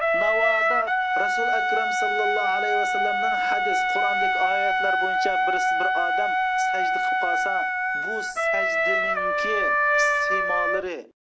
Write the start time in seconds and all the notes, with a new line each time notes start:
0.00 E5
0.86 F#5
8.35 E5
9.14 D5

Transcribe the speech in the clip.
Navoda rasul akram sallallohu alayhi vasallamning hadis qur'ondek oyatlar bo'yicha birisi bir odam sajda qilib qolsa bu sajdininki simolari